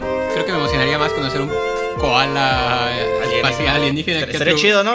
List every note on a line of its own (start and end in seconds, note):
0.00 0.48 C4
0.00 0.47 D#4
0.00 0.23 G4
0.00 0.49 C5
0.26 0.50 A4
0.49 0.97 A#3
0.49 0.98 F4
0.49 1.48 A#4
0.49 0.98 D5
0.97 1.21 A3
0.97 1.47 G4
0.97 1.47 E5
1.21 1.46 G3
1.47 1.94 A3
1.47 3.91 F4
1.47 1.96 C5
1.47 1.96 F5
1.94 2.93 A#3
1.94 2.94 A#4
1.94 2.95 D5
2.94 3.45 A3
2.94 3.43 C5
2.94 3.44 C5
3.44 3.91 A#3
3.44 3.91 A#4
3.44 3.91 D5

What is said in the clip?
creo que me emocionaría más conocer un koala espacial alienígena que otro, chido, ¿no?